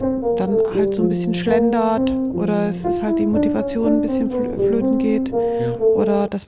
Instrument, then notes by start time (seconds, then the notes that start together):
tuba
0.00 C4
0.22 A#3
0.46 A3
0.73 G3
0.98 F3
1.46 A#3
1.96 C4
2.33 F3
2.84 F4
3.06 E4
3.33 D4
3.56 C#4
3.83 D4
4.08 C4
4.30 B3
4.57 G3
4.80 C4
5.32 A#3
5.79 A3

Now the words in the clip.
dann halt so ein bisschen schlendert oder es ist halt die Motivation ein bisschen flöten geht ja. oder dass